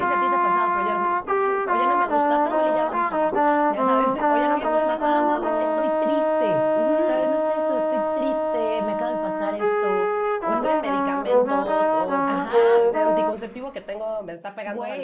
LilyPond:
\new Staff \with { instrumentName = "trombone" } { \time 4/4 \tempo 4 = 144 f'2. g'4 | f'4 d'4 dis'4 f'8 dis'8 | d'4 c'4 d'4 dis'4 | d'4 dis'2.~ |
dis'1~ | dis'2. gis'4~ | gis'4 e'8 dis'8 cis'4 b8 cis'8 | dis'4 cis'4 ais4 dis'4 | }